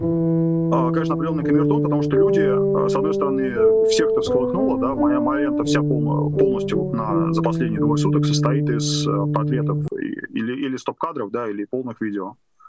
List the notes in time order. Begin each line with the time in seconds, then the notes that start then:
0.00 E3
1.41 D3
2.11 G3
3.55 A3
4.26 B3
4.56 C4
4.96 D4
5.62 D3
6.35 G3
6.72 F#3
7.08 E3
7.73 D3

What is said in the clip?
а, конечно, определенный камертон, потому что люди, а, с одной стороны, всех это всколыхнуло, да, моя, моя лента вся пол, полностью вот на, за последние двое суток состоит из а, портретов или, или стоп-кадров, да, или полных видео